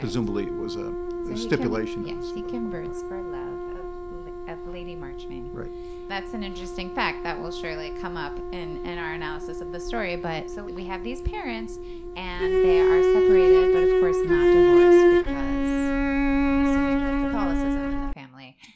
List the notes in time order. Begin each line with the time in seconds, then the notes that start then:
0.00 F4
12.39 F#4
14.27 F4
15.25 C#4